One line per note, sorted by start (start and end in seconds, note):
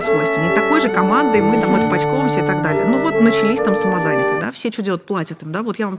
0.00 0.46 A3
0.00 0.91 C#4
0.00 2.65 A4
0.00 0.87 E5
0.47 0.91 G3
0.87 1.35 F#3
0.87 3.11 D4
0.87 2.63 F#5
1.35 1.79 E3
1.81 2.69 D3
2.65 3.11 G3
2.65 3.10 A#4
2.65 3.54 E5
3.10 3.55 A3
3.10 3.54 C#4
3.10 3.99 A4
3.54 4.41 A#3
3.54 4.41 D4
3.54 4.41 D5
3.99 4.41 G4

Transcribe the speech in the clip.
свойственен. Не такой же командой мы там uh-huh. отпачковываемся и так далее. Ну вот начались там самозанятые, да, все что делают, платят им, да, вот я вам